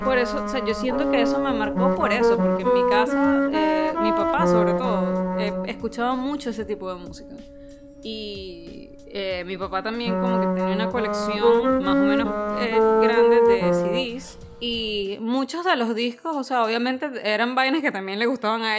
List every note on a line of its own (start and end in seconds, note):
0.00 0.85 G#3
0.89 1.74 C#3
1.74 1.96 F#3
1.98 2.18 G#3
2.18 2.36 A#3
2.36 2.58 F#3
2.63 3.06 B3
3.06 3.49 C#4
3.52 3.93 D#4
3.93 4.37 E4
4.37 4.81 F3
4.82 5.67 F#3
5.67 10.05 C#4
10.05 10.92 F#3
10.94 11.38 G#3
11.40 11.62 A#3
11.62 11.80 C4
11.80 12.23 C#4
12.23 12.67 G#3
12.70 13.13 A3
13.13 13.57 A#3
13.59 14.03 F3